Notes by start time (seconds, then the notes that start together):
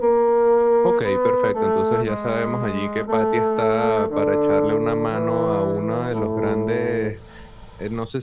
0.00 A#3
1.03 B3
1.53 A3
2.06 G#3
3.06 A3
4.09 D3
5.10 E3
6.10 A2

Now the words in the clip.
Ok, perfecto. Entonces ya sabemos allí que Patty está para echarle una mano a uno de los grandes, eh, no sé